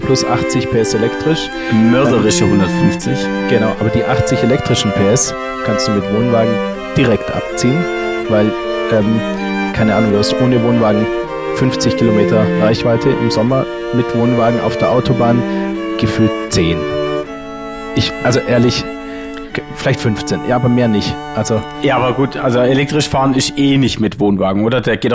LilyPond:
<<
  \new Staff \with { instrumentName = "violin" } { \time 4/4 \tempo 4 = 80 c''4 g''2 a''4 | g''4 f''2 e''4 | d''4 dis''4 f''4 d''4 | dis''8 g''8 f''8 dis''8 d''4 c''4~ |
c''4 ais'4 d''2~ | d''4 cis''4 d''4 e''4~ | e''2 fis''2~ | fis''1 | }
  \new Staff \with { instrumentName = "violin" } { \time 4/4 g'2 c''2 | b'4 c''4 d''4 c''4 | b'4 c''2 ais'4~ | ais'4 c''4. ais'4. |
a'4 f'4 ais'2~ | ais'4 a'2.~ | a'1~ | a'1 | }
  \new Staff \with { instrumentName = "viola" } { \time 4/4 e'4 d'4 e'4 f'8 e'8 | d'4 a'4 g'2~ | g'2 f'2 | dis'8 d'8 c'4 d'8 f'8 g'8 c'8 |
f'8 dis'8 d'4 f'2 | e'2 fis'4 cis'4~ | cis'2 d'2~ | d'1 | }
  \new Staff \with { instrumentName = "cello" } { \time 4/4 c'4 b4 c'4 f4 | g4 a4 b4 c'4 | g4 c'8 ais8 a4 ais8 a8 | g4 a4 ais4 dis4 |
f4 ais,4 ais4 a4 | g4 a4 d4 a4~ | a2 d2~ | d1 | }
>>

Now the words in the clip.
plus 80 PS elektrisch. Mörderische ähm, 150. Genau, aber die 80 elektrischen PS kannst du mit Wohnwagen direkt abziehen, weil, ähm, keine Ahnung, du hast ohne Wohnwagen 50 Kilometer Reichweite im Sommer, mit Wohnwagen auf der Autobahn gefühlt 10. Ich, also ehrlich, Vielleicht 15, ja, aber mehr nicht. Also ja, aber gut, also elektrisch fahren ist eh nicht mit Wohnwagen, oder? Der geht